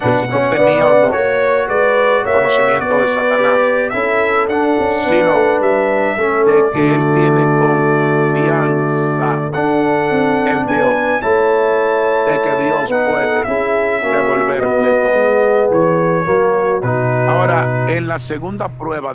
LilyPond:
<<
  \new Staff \with { instrumentName = "trumpet" } { \time 4/4 \tempo 4 = 107 fis''2 cis''4 d''4 | e''4 d''2 e''4 | fis''2 e''4. d''8~ | d''1~ |
d''4 fis''2 gis''4 | a''2. fis''4 | e''2 dis''2 | cis''2 b'2 | }
  \new Staff \with { instrumentName = "horn" } { \time 4/4 b'8 cis''8 d''4 cis''4 b'4 | cis''4 b'2 a'4~ | a'4 b'2 a'4 | fis'1~ |
fis'4 a'2 b'4 | cis''2. b'8 a'8 | gis'4 fis'2 gis'4~ | gis'4 fis'2. | }
  \new Staff \with { instrumentName = "trombone" } { \time 4/4 d'8 cis'8 b4 fis'2~ | fis'2 g'4 e'4 | d'2. cis'4 | a1~ |
a4 d'2. | e'2. dis'4 | e'4 cis'4 b2~ | b4 ais4 dis'2 | }
  \new Staff \with { instrumentName = "tuba" } { \time 4/4 b,4 b4 ais4 gis4 | ais4 b2 cis'4 | d'8 cis'8 b8 a8 g4 a4 | d1~ |
d4 d'4 c'4 b4 | a2. b4 | cis'4 ais4 b4 gis4 | e4 fis4 b,2 | }
>>